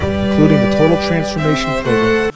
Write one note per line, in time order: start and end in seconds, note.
0.00 1.38 G3
0.00 1.86 G4
0.00 1.37 B4
0.00 1.37 D5
1.37 1.84 C4
1.37 2.30 C5
1.37 1.83 E5
1.84 2.30 A3
1.84 2.30 A4
1.84 2.30 F#5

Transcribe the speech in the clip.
including the Total Transformation Program,